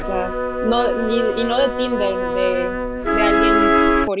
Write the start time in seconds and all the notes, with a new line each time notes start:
0.00 B3 F#4 B4 D#5
3.04 C#4 E4 G#4 E5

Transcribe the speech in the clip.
sea, no, y, no de Tinder, de, de alguien por